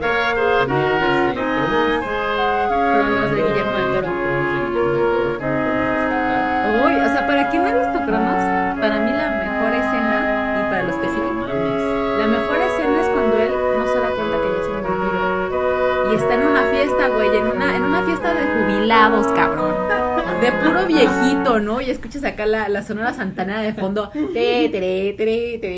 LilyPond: <<
  \new Staff \with { instrumentName = "flute" } { \time 4/4 \tempo 4 = 89 f''4 fis''4 gis''4. fis''8 | f''8 dis''4. cis''2 | dis''4 fis''4 f''2 | fis''4 e''4 dis''2 |
cis''4 e''2 fis''8 e''8 | dis''4 cis''2 dis''4 | e''4 dis''4 cis''4 b'4 | cis''4 dis''4 cis''8 b'8 a'4 | }
  \new Staff \with { instrumentName = "oboe" } { \time 4/4 cis''8 c''8 ais'4 dis''4 c''4 | cis''4 c''4 gis'4 ais'4 | gis'1 | a'4 gis'2.~ |
gis'4 cis''2. | b'2 ais'4 b'4 | cis''4 b'4 ais'4 gis'4 | fis'8 e'8 dis'4 gis'4 fis'4 | }
  \new Staff \with { instrumentName = "clarinet" } { \time 4/4 ais'8 gis'8 fis'8 f'8 dis'4 gis'4~ | gis'4. fis'8 f'2 | dis'2 cis'2~ | cis'2 c'2 |
e'4 gis'2 fis'4~ | fis'4 gis'4 fis'2~ | fis'2. dis'4 | cis'4 fis8 b8 gis4 cis'4 | }
  \new Staff \with { instrumentName = "bassoon" } { \time 4/4 ais4 dis'8 cis'8 c'8 ais8 gis4 | cis'4 gis4 cis4 ais4 | c'2 cis'4 cis4 | fis4 cis4 gis2 |
cis4 cis'4. b8 ais4 | b4 e4 fis4 b4 | ais4 b4 fis4 gis4 | ais4 b4 f4 fis4 | }
>>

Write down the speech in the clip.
güey. También este Cronos. Cronos de Guillermo del Toro. Cronos de Guillermo del Toro, no lo podemos descartar. Uy, o sea, para quien no ha visto Cronos, para mí la mejor escena, y para los que Te sí, la mames. la mejor escena es cuando él no se da cuenta que ya es un vampiro. Y está en una fiesta, güey, en una, en una fiesta de jubilados, cabrón. De puro viejito, ¿no? Y escuchas acá la, la sonora santana de fondo.